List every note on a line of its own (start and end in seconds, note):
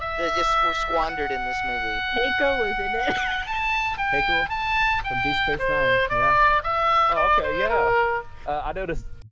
0.00 1.06 E5
1.08 3.46 F#5
3.46 3.97 A5
3.97 4.49 G5
4.49 5.02 A5
5.03 5.57 G5
5.58 6.09 C5
6.09 6.62 D5
6.63 7.15 E5
7.15 7.42 D5
7.42 7.69 C5
7.69 8.22 A#4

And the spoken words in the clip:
they just were squandered in this movie. Keiko was in it. Keiko from Deep Space Nine. Yeah, Oh, okay, yeah. Uh, I noticed